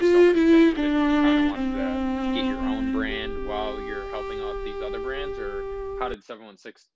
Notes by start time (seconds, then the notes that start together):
0.00 F4
0.34 E4
0.76 D4
1.54 C4
3.08 G4